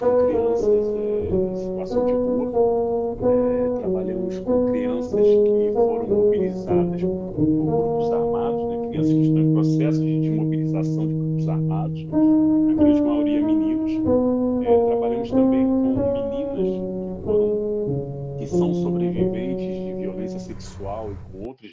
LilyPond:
\new Staff \with { instrumentName = "tuba" } { \time 4/4 \tempo 4 = 94 b8 ais8 gis4 fis4 b4 | ais4 b4 fis4 b4 | gis4 ais8 gis8 fis8 f8 fis8 dis8 | ais2 dis2~ |
dis2. dis'4 | d'4 dis'4 b4 ais4 | c'4 cis'4 fis4 gis4 | cis4 f4 fis2 | }